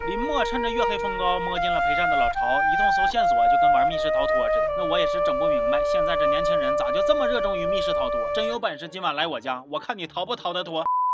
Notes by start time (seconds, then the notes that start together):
0.00 A#4
1.55 F5
2.34 G5
3.14 F5
3.90 D#5
4.68 D5